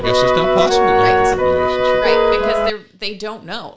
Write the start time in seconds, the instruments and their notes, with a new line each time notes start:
0.00 bassoon B3, clarinet F#4, oboe B4, flute D#5
0.36 flute E5
0.67 bassoon A#3, oboe C#5, flute F#5
1.37 bassoon B3, oboe B4, flute D#5
2.01 bassoon A#3, clarinet G#4
2.39 bassoon G#3, flute E5